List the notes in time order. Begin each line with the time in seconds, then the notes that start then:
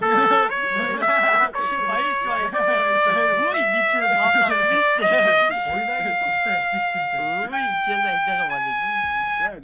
0.01 A4
0.49 C#5
1.00 E5
1.53 C#5
2.53 D5
3.53 E5
4.01 F5
4.49 D5
5.01 D#5
5.50 F5
7.51 G5
8.49 G#5